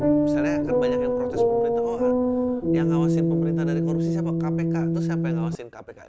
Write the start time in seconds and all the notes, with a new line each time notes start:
0.00 D4
0.68 B3
1.35 A#3
1.98 B3
2.62 E3